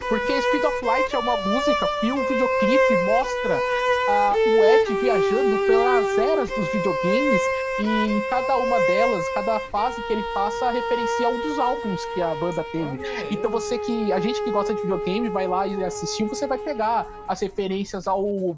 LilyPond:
\new Staff \with { instrumentName = "violin" } { \time 4/4 \tempo 4 = 111 b'4. c''8 d''2 | c''2 b'2 | a'4 g'2. | c''2~ c''8 b'8 c''4~ |
c''2 ais'2~ | ais'1 | gis'1~ | gis'1 | }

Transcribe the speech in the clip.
Porque Speed of Light é uma música que o videoclipe mostra ah, o Ed viajando pelas eras dos videogames e em cada uma delas, cada fase que ele passa referencia um dos álbuns que a banda teve. Então você que. A gente que gosta de videogame vai lá e assistir, você vai pegar as referências ao